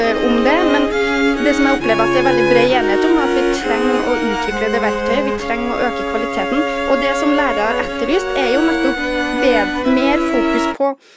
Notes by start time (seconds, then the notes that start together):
0.00 C4 D#4 G#4 D#5
0.90 C#4 F5
1.36 D#4 F#5
1.79 C#3 F4 C#5 G#5
2.24 B4
2.68 D#4 F#4 A#4 F#5
3.15 C#4 F4
3.60 C4 D#4 G#4
4.04 A#3 A#4
4.49 G#3 G#4 C5
5.38 C#4 C#5 F5
7.61 B3
7.86 C#4
8.06 A#3 F#4 F#5
8.52 E4
8.95 B3 D4 B4
9.84 C#4 E4 E5
10.31 A#4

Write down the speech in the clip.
om det, men det som jeg opplever at det er veldig bred enighet om, er at vi trenger å utvikle det verktøyet, vi trenger å øke kvaliteten. Og det som lærere har etterlyst, er jo nettopp mer fokus på